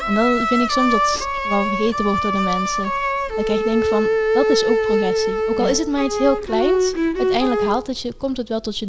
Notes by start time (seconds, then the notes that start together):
0.00 E5
0.68 D5
1.20 C#5
1.91 D5
2.83 C#5
3.29 A4
5.96 G#4
6.47 F#4
6.94 E4
7.15 F#4
7.38 G#4